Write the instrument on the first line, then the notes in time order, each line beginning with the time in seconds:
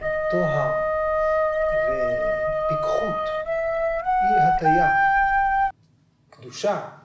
flute
0.00 D#5
3.44 E5
4.02 F#5
4.63 G5